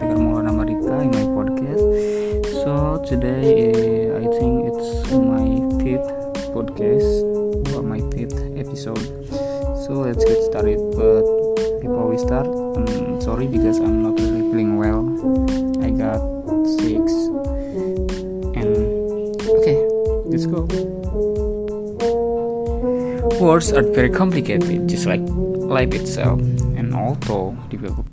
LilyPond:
\new Staff \with { instrumentName = "tuba" } { \time 4/4 \tempo 4 = 71 dis'4 c'4 gis4 cis'4 | a4 ais4 c'4 cis'4 | gis4 cis2 cis'4 | a8 gis8 a4 b2 |
e'2 c'4 cis'8 dis'8 | e'8 cis'8 fis4 gis4 a4 | e8 fis8 gis4 ais4 b8 ais8 | gis8 fis8 f4 fis4 b,4 | }